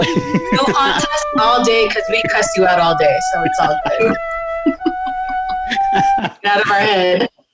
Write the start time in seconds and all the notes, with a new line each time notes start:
0.00 B4
0.96 D5
1.93 E5
2.86 F#5
3.81 E5
4.77 F#5
5.74 G5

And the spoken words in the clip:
You'll haunt us all day because we cuss you out all day, so it's all good. Out of our head.